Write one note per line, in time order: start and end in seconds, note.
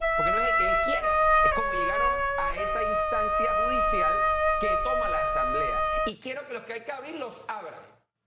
0.00 1.01 E5
1.01 1.51 D#5
1.51 2.53 C#5
2.56 6.10 D#5